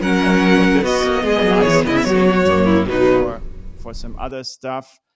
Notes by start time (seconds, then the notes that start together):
0.00 F#3 C#4 A#4 F#5
0.81 B3 F#4 D#5
1.02 A#3
1.23 G#3 G#4
1.42 F#3
1.61 E3 C#5
1.86 C#3 E4 D#5
1.96 E5
2.04 F#3 F#4 C#5
2.45 F#2 A#3
2.65 E4
2.86 B2 F#3 D#4 B4